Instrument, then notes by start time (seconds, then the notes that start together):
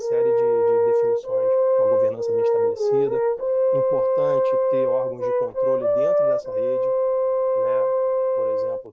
horn
0.00 A#4
1.23 C5
2.17 A#4
2.76 G#4
3.06 A#4
3.39 C5
5.18 B4
5.54 C5
5.80 D5
6.44 C5